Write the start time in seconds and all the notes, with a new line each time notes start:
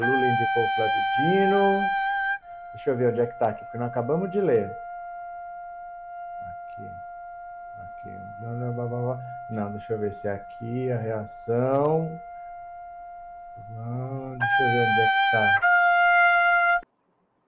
0.00 G5
2.41 F5
14.40 G5
15.61 F5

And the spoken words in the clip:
Lula indicou o Flávio Dino. Deixa eu ver onde é que tá aqui, porque nós acabamos de ler. Aqui. Aqui. Não, deixa eu ver se é aqui a reação. Deixa eu ver onde é que tá.